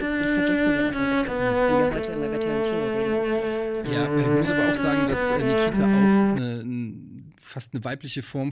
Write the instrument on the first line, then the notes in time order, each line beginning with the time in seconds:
cello
0.00 D4
0.93 C#4
1.27 B3
1.93 A3
3.84 D3
4.45 D4
4.76 C#4
5.12 B3
5.39 A3
5.72 G3